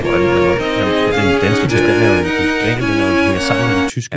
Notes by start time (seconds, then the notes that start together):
0.00 A#3 F4 A#4 C#5
0.57 C4 D#4 D#5
0.84 G#4
1.11 C#4 F5
1.40 D#4 F#5
1.66 D4 F4 A#4 G#5
2.23 D#4 F#5
2.79 C#4 E4 C#5 G#5
3.34 A#3 C#4 F#5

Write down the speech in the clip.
tror jeg, man, må, man kan Den danske bestand er jo en, en gren, den er jo, hænger sammen med den tyske.